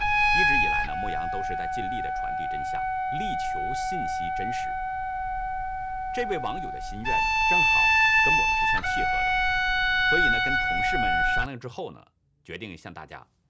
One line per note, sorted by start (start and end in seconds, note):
0.00 0.87 G#5
0.87 7.04 F#5
7.04 8.80 A5
8.82 11.46 F#5